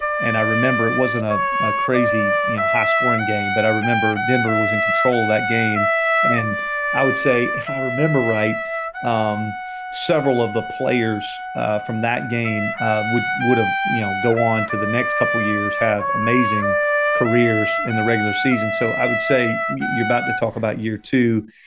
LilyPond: \new Staff \with { instrumentName = "trumpet" } { \time 4/4 \tempo 4 = 94 d''2 cis''4 d''4 | e''4 fis''4 g''8 fis''8 e''4 | fis''4 e''4 d''2 | e''2 fis''2~ |
fis''2.~ fis''8 e''8 | fis''4 g''4 fis''8 e''8 d''4~ | d''4 cis''4 d''4 e''4 | fis''4 e''2 fis''4 | }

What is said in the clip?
And I remember it wasn't a, a, crazy, you know, high scoring game, but I remember Denver was in control of that game. And I would say, if I remember right, um, several of the players uh, from that game uh, would would have you know go on to the next couple years have amazing careers in the regular season. So I would say you're about to talk about year two